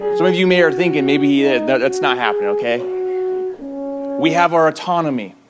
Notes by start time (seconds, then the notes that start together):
0.00 G#4
0.46 F#4
1.35 D#4
1.80 F#4
2.21 G#4
2.67 F#4
3.58 C#4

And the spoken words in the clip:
Some of you may are thinking maybe uh, he is. that's not happening, okay? We have our autonomy.